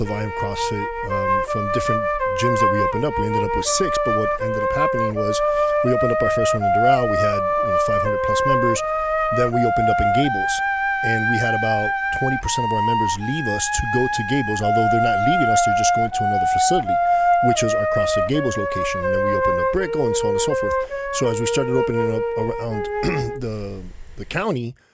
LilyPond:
\new Staff \with { instrumentName = "flute" } { \time 4/4 \tempo 4 = 82 ais'4. c''8 d''4 c''4 | ais'4 d''4 c''4 d''4 | dis''4 f''8 dis''8 d''4 c''4 | dis''4 f''4 g''2~ |
g''4 ais''4 gis''2 | f''2 fis''4 f''4 | dis''4 cis''4 c''4 ais'4 | c''8 cis''8 ais'2 gis'4 | }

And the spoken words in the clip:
of I Am CrossFit um, from different gyms that we opened up. We ended up with six, but what ended up happening was we opened up our first one in Doral. We had you know 500 plus members. Then we opened up in Gables, and we had about 20% of our members leave us to go to Gables. Although they're not leaving us, they're just going to another facility, which was our CrossFit Gables location. And then we opened up Brickell and so on and so forth. So as we started opening up around the the county,